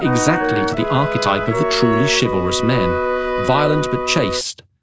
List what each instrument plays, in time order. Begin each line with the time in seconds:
0.00 bassoon B3, clarinet D#4, oboe F#4, flute D#5
0.38 bassoon A#3, flute C#5
0.71 bassoon G#3, clarinet G#4, oboe B4, flute E5
1.49 bassoon A#3, clarinet F#4, oboe C#5
2.20 bassoon B3, oboe B4, flute D#5